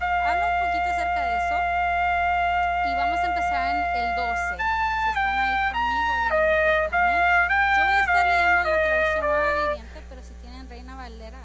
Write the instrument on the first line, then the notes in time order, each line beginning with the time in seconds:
trumpet
0.00 F5
4.58 A5
5.15 G5
5.73 A#5
6.30 D#5
6.92 F5
7.49 G5
8.06 F5
8.64 D#5
9.21 D5